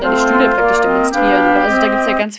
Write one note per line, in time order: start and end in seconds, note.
0.00 0.56 A3
0.00 0.56 C4
0.00 1.10 F4
0.00 0.57 C5
0.56 1.12 A#3
0.56 0.85 A#3
0.56 0.82 D5
0.82 1.13 C4
0.82 1.10 D#5
1.10 1.68 B3
1.10 1.66 D4
1.10 2.21 G4
1.10 1.65 F5
1.65 2.22 C4
1.65 2.21 D#5